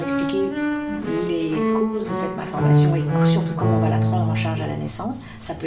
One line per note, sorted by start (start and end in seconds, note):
0.00 0.51 C#4
0.51 1.02 D4
1.03 1.54 G#3
1.55 2.06 A3
2.07 2.59 F#3
2.59 3.09 D3
3.09 3.60 E3
3.60 4.63 A2